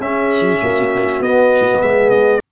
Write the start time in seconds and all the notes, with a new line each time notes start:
0.00 C#4 G#4 E5
0.61 A#3 F#4
1.20 B3 D#5
1.80 G#3 G#4 E5
2.09 D#5